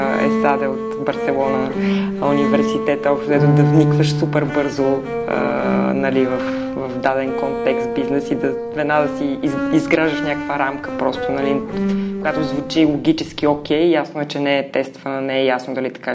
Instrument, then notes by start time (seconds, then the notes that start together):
double bass
0.00 A3
1.12 A#3
1.41 A3
1.72 G3
2.23 A3
3.36 D3
4.48 D4
4.77 C4
5.03 A#3
5.30 A3
5.60 G3
6.15 C4
7.25 A#3
8.90 C4
9.46 C#4
10.01 D4
10.84 C4
11.14 B3
11.40 A3
11.70 G3
12.26 C4